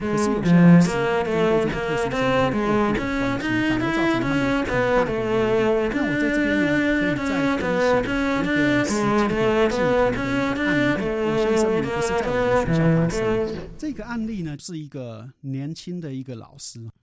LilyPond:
\new Staff \with { instrumentName = "cello" } { \time 4/4 \tempo 4 = 142 gis4 f4 ais4 a4 | ais4 c'4 gis4 cis'4 | dis'4 e'4 cis'4 b4 | a2 d'2~ |
d'4 cis'4 b4 cis'4 | d'4 gis4 a4 b4 | cis'4 d'4 a2 | ais4 b4 e4 a4 | }